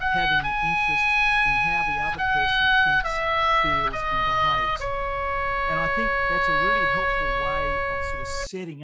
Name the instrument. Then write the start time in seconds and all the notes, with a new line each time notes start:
oboe
0.00 F#5
0.43 G#5
2.17 F#5
3.03 E5
3.92 D#5
4.79 C#5